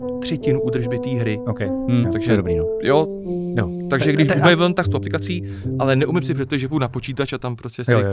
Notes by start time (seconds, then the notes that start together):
0.00 B3
0.41 A3
0.82 B3
1.63 C4
2.01 E4
2.44 A3
2.84 G3
3.24 F3
4.00 G3
4.83 G2
5.63 C3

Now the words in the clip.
třetinu údržby té hry. OK. Hm, Jo, takže to je dobrý, no. Jo, Jo. takže Tak- když tak- Gloomhaven, ven, tak s tou aplikací, ale neumím si představit, že budu na počítač a tam prostě si Jo, jo, jo.